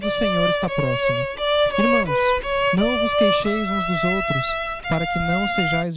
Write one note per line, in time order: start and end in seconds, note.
0.01 0.67 D5
0.67 1.36 C#5
1.37 1.70 D5
1.70 2.05 C#5
2.06 2.40 B4
2.42 2.77 C#5
2.77 3.44 D5
3.44 4.82 E5
4.83 5.84 F5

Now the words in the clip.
do Senhor está próxima. Irmãos, não vos queixeis uns dos outros, para que não sejais